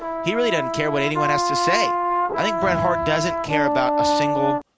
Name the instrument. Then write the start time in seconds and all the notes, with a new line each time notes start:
trombone
0.00 E4
1.14 F4
2.32 E4
3.48 D4